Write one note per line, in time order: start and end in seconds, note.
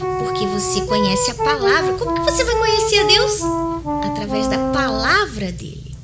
0.00 0.87 F#4
0.87 1.32 B4
1.37 1.58 A4
1.58 1.76 G4
1.76 1.98 F#4
2.01 2.46 E4
2.49 2.91 A4
2.91 3.36 G#4
3.36 3.81 E4
3.81 4.25 D4
4.25 5.14 C4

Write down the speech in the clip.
porque você conhece a palavra, como que você vai conhecer a Deus? Através da palavra dele.